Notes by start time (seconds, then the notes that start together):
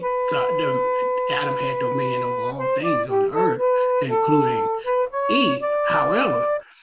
0.00 B4
2.57 C5
2.81 D5
3.06 G4
3.31 A4
3.57 B4
4.07 A4
4.83 B4
5.10 C#5
5.59 D5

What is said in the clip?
God, Adam had dominion over all things on earth, including Eve. However,